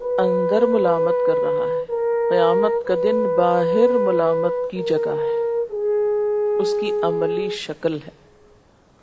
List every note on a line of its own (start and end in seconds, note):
0.00 1.88 B4
1.88 2.84 A#4
2.84 4.75 B4
4.75 5.69 A#4
5.69 7.60 G#4